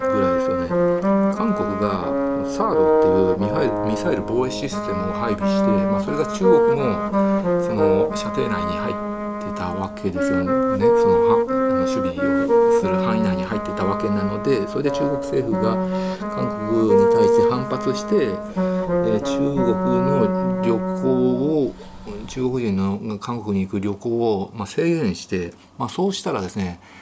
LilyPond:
\new Staff \with { instrumentName = "bassoon" } { \time 4/4 \tempo 4 = 89 c'4 f8 g8 gis4 cis4 | dis4 gis,2 gis4 | g4 gis8 ais8 gis8 g8 f8 dis8 | gis2. cis'8 c'8 |
ais4 c'4 cis'8 ais8 fis4 | gis2 cis4 fis4 | gis4 ais4 gis4. fis8 | f8 cis8 fis2. | }